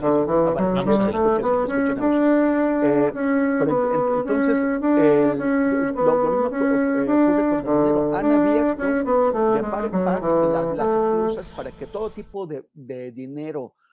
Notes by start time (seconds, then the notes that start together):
0.00 D3
0.26 E3
0.58 F#3
0.84 G3
1.12 A3
1.41 B3
1.67 C#4
1.99 D4
3.13 C#4
3.67 B3
4.24 C#4
4.80 D4
5.37 C#4
5.95 B3
6.50 C#4
7.06 D4
7.64 D3
8.20 D4
8.77 C#4
9.04 B3
9.32 A3
9.60 G#3
9.92 F#3
10.20 E3
10.77 A3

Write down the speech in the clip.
Sí, sí, Ah, vale. Vamos sí, escuché, escuché una voz. Eh, pero entonces, el, lo, mismo eh, ocurre con el dinero. Han abierto de par en par las, las exclusas para que todo tipo de, de, dinero